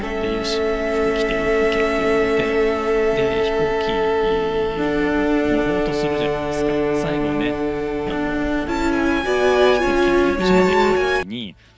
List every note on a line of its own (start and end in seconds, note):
0.00 4.78 A3
0.00 4.76 C#4
0.00 9.23 A4
0.00 4.79 E5
4.76 8.66 D4
4.76 5.90 D4
4.76 8.68 F#5
5.90 8.07 D3
8.10 8.67 D4
8.67 9.25 C#4
8.67 9.24 E4
8.67 8.92 A5
8.92 10.36 G#5
9.24 9.83 B3
9.24 9.78 F#4
9.24 9.80 D5
9.78 10.39 C#4
9.78 10.36 F4
9.78 11.23 C#5
10.38 10.66 F#3
10.38 11.23 F#4
10.38 10.96 A5
10.66 10.95 G#3
10.96 11.23 A#3
10.96 11.23 G#5